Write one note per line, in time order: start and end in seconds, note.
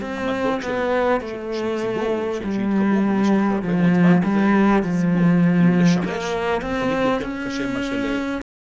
0.00 0.60 C4
0.62 1.20 B3
1.20 2.40 A3
2.43 3.62 G3
3.62 4.22 F3
4.23 4.83 G3
4.83 6.03 F3
6.04 6.61 A#3
6.61 7.21 C4
7.21 8.41 C#4